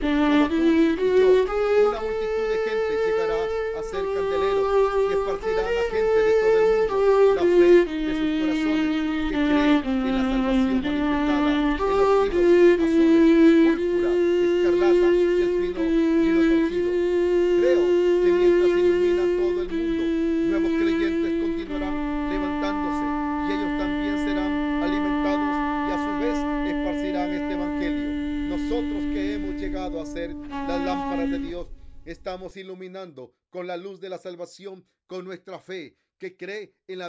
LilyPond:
\new Staff \with { instrumentName = "viola" } { \time 4/4 \tempo 4 = 61 d'8 e'8 fis'8 gis'8 a'2 | g'4. a'16 ais'16 a'4 g'8 f'8 | dis'4. d'8 c'4 d'4 | g'8 f'8 e'4 f'2 |
e'4 f'2. | e'2 d'2~ | d'1~ | d'2. cis'4 | }